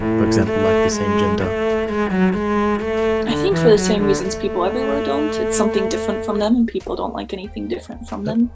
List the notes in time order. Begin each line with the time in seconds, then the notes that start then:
0.00 A2
0.46 A3
0.92 G#3
1.43 A3
1.89 G#3
2.10 F#3
2.33 G#3
2.80 A3
3.28 D3
3.51 E3
3.76 F#3
3.98 D3
4.21 A3